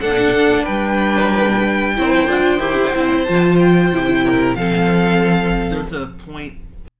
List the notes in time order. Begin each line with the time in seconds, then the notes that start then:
0.00 D4 A4 F#5
0.62 G3 B4 G5
1.96 C4 E4 C5
2.27 D4 F4
2.59 E4 G4
2.94 C4 E4
3.23 F3 F4 A5
3.59 G5
3.92 C3 E4
4.24 A#4
4.54 F3 C4 A4 F5